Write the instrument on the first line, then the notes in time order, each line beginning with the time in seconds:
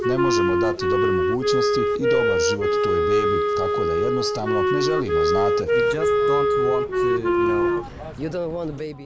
clarinet
0.00 F#4
0.14 F4
0.77 F#4
1.38 G#4
1.99 A#4
2.58 G#4
4.42 F#4
5.05 G#4
5.64 A#4
5.97 G#4
6.88 F#4
7.21 F4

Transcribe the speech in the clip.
Ne možemo dati dobre mogućnosti i dobar život toj bebi, tako da jednostavno ne želimo, znate. We just don't want to, you know... You don't want baby.